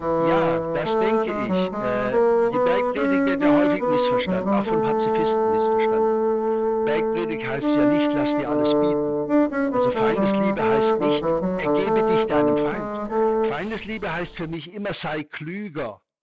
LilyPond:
\new Staff \with { instrumentName = "bassoon" } { \time 4/4 \tempo 4 = 142 e2 a4 gis8 fis8 | gis4 ais4 b4 cis'4 | d'4 b4 fis8 g8 a4~ | a1~ |
a2 d'2 | d2 d'8 cis'8 b8 a8 | g4 a4 d8 e8 fis8 d8 | a4 d4 gis4 a4 | }